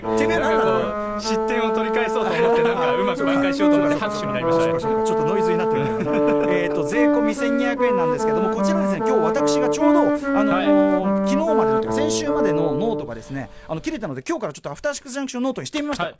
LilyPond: \new Staff \with { instrumentName = "bassoon" } { \time 4/4 \tempo 4 = 147 a,4 a4 gis4 a4~ | a4.~ a16 ais4 b4 cis'16~ | cis'8. d'4 gis4 e4 a16~ | a2~ a8. d4~ d16~ |
d4 d'4 cis'4 b4 | a4 g4 a4 d4 | d'4 cis'4 d'4 g4 | a4 a,4 d2 | }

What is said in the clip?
君は何なのかここう失点を取り返そうと思ってなんかうまく挽回しようと思って拍手になりましたね。ちょっとノイズになってるけどね。えっと税込み1200円なんですけどもこちらですね今日私がちょうどあのー昨日までのというか先週までのノートがですねあの切れたので今日からちょっとアフターシックスジャンクションノートにしてみました、はい。